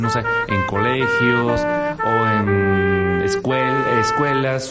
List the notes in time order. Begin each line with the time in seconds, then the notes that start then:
0.02 A4
0.23 A#4
0.49 C5
0.74 A4
0.99 A#4
1.46 D4
1.98 A4
2.46 G4
3.49 A4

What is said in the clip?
no sé, en colegios o en escuelas,